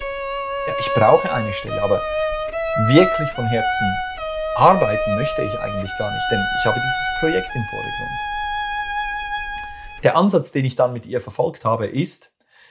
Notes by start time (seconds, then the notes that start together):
0.00 C#5
1.68 D#5
2.52 E5
3.34 F#5
4.17 D#5
5.84 F#5
7.49 G#5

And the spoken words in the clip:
ja, ich brauche eine Stelle, aber wirklich von Herzen arbeiten möchte ich eigentlich gar nicht, denn ich habe dieses Projekt im Vordergrund. Der Ansatz, den ich dann mit ihr verfolgt habe, ist